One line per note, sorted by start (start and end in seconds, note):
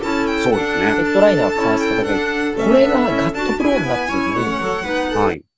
0.00 0.53 C#4
0.00 0.51 E4
0.00 3.56 A4
0.00 0.26 A5
0.26 0.52 G5
0.52 1.54 D4
0.52 1.55 D4
0.52 1.03 F#5
1.04 1.79 A5
1.55 2.03 C#4
1.55 2.06 E4
1.79 2.03 G5
2.03 2.54 D4
2.03 2.55 D4
2.03 2.54 F#5
2.55 2.81 A3
2.55 2.80 C#4
2.55 3.34 E5
2.81 3.06 B3
2.81 3.05 D4
3.05 3.33 C#4
3.05 3.31 E4
3.33 3.58 D4
3.33 3.59 F#4
3.33 3.59 A5
3.58 4.09 E4
3.58 3.72 E4
3.58 3.70 G#4
3.58 4.35 G#5
3.70 3.84 D4
3.70 3.83 F#4
3.83 4.08 B3
3.83 4.08 B4
4.08 4.34 C#4
4.08 4.46 E4
4.08 4.83 C#5
4.34 4.59 A3
4.34 5.34 F#5
4.46 4.59 C#4
4.60 4.85 F#3
4.60 4.83 A4
4.83 5.34 B3
4.83 5.34 D#4
4.83 5.08 B4
5.10 5.34 A4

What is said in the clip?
そうですね。ヘッドライナーはかわす戦い。これがガットプロになった時に、はい。